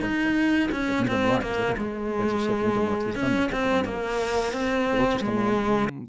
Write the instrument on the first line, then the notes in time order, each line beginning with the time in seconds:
cello
0.00 D#4
0.71 C#4
1.07 C4
1.41 A#3
1.77 G#3
3.15 C#4
3.51 C4
3.84 A#3
4.52 C4
5.20 G#3